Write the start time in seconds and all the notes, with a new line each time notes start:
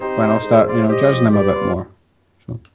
0.00 C4 D#4 G4 C5
0.42 G#3 C5
0.67 F4 D5
0.86 G3 G4 D#5
1.10 F3
1.31 G3 B4 D5
1.54 F4